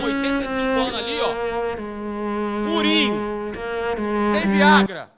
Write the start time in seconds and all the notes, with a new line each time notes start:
0.00 C#4
0.43 C4
0.89 A#3
1.77 G#3
3.54 A#3
3.97 G#3
4.43 G3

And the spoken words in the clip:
85 anos ali, ó, purinho, sem Viagra,